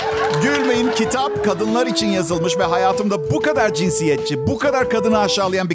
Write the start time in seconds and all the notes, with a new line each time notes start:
0.00 A4
1.18 G#4
1.55 E4
2.30 B4
3.09 A4
4.63 B4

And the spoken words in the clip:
Gülmeyin kitap kadınlar için yazılmış ve hayatımda bu kadar cinsiyetçi, bu kadar kadını aşağılayan bir